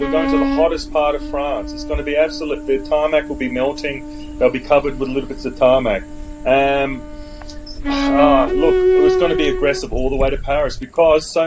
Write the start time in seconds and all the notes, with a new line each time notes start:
0.00 C#4
0.66 D4
7.83 C#4
8.47 F#4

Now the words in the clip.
We're going to the hottest part of France. It's going to be absolute. The tarmac will be melting. They'll be covered with little bits of tarmac. Um, Ah, look, it was going to be aggressive all the way to Paris because so